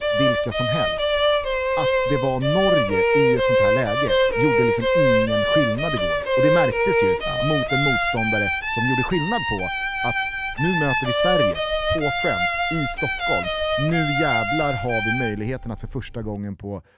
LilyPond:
\new Staff \with { instrumentName = "violin" } { \time 4/4 \tempo 4 = 125 d''4 dis''4 d''4 c''4~ | c''4 d''4 ais'4 c''4 | d''8 c''8 ais'4 c''4 d''4 | dis''8 d''8 c''4 ais'4 dis''4 |
f''4 g''4 a''4 ais''4 | g''2 a''4 d''4 | dis''4 f''2 g''8 f''8 | dis''4 f''2 g''4 | }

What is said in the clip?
vilka som helst. Att det var Norge i ett sånt här läge gjorde liksom ingen skillnad igår. Och det märktes ju Ja. mot en motståndare som gjorde skillnad på att nu möter vi Sverige på Friends i Stockholm. Nu jävlar har vi möjligheten att för första gången på,